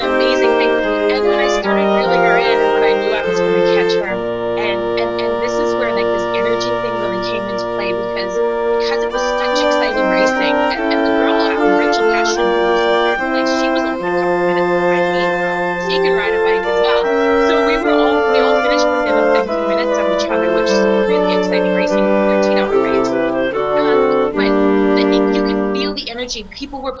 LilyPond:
<<
  \new Staff \with { instrumentName = "clarinet" } { \time 4/4 \tempo 4 = 74 c''4. d''8 dis''8 f''8 c''4~ | c''4 d''2.~ | d''2.~ d''16 g''8.~ | g''2~ g''16 f''4 g''8.~ |
g''4~ g''16 a''2~ a''8.~ | a''4 g''4 f''2 | e''8 d''8 c''4 d''8 c''8 b'4 | a'8 b'16 c''16 a'4 g'2 | }
  \new Staff \with { instrumentName = "violin" } { \time 4/4 g'4 gis'4 ais'2 | a'4 ais'2.~ | ais'2.~ ais'16 d''8.~ | d''16 c''8 ais'8 a'2 d''8.~ |
d''16 c''2.~ c''8.~ | c''8 d''8 e''4 d''4. c''8 | b'4 a'2 g'4~ | g'4 fis'4 d'2 | }
  \new Staff \with { instrumentName = "horn" } { \time 4/4 dis'4. f'8 g'2 | f'1~ | f'2.~ f'8. d'16~ | d'16 dis'8 d'8 e'4 f'4.~ f'16~ |
f'16 e'4 f'2~ f'16 g'8 | a'8 ais'4. a'4 d'4 | e'2 d'2 | e'4 d'8 c'8 ais2 | }
  \new Staff \with { instrumentName = "bassoon" } { \time 4/4 c'8 ais8 gis4 g8 f8 dis4 | f4 ais,2.~ | ais,2~ ais,16 ais4 b8.~ | b16 c'4 cis'4 d'8 a8 ais8.~ |
ais16 c'4 f2~ f8. | f'4 cis'4 d'8 c'8 b8 a8 | gis4 a8 g8 fis4 g4 | c4 d4 g2 | }
>>